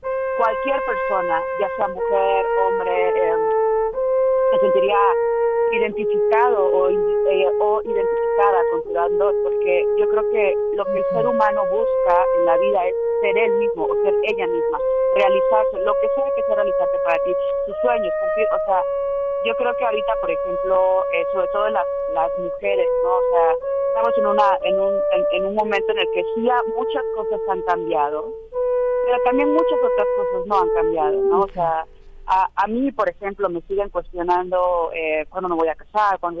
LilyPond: \new Staff \with { instrumentName = "horn" } { \time 4/4 \tempo 4 = 61 c''2 ais'4 a'4 | c''4 ais'4 gis'2 | ais'4 gis'2 cis''4 | c''4 ais'4 gis'8 ais'8 c''4 |
cis''2 dis''4 cis''4~ | cis''2. b'4 | cis''4 d''4 a'2~ | a'4 b'2 a'8 g'8 | }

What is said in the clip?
cualquier persona, ya sea mujer, hombre, eh, se sentiría identificado o, eh, o identificada con Turandot, porque yo creo que lo que el ser humano busca en la vida es ser él mismo o ser ella misma, realizarse, lo que sea que sea realizarte para ti, sus sueños, cumplir, o sea, yo creo que ahorita, por ejemplo, eh, sobre todo las, las mujeres, ¿no? O sea, estamos en una en un en, un momento en el que sí muchas cosas han cambiado, pero también muchas otras cosas no han cambiado, ¿no? O sea, a, a mí, por ejemplo, me siguen cuestionando eh, cuándo me voy a casar, cuándo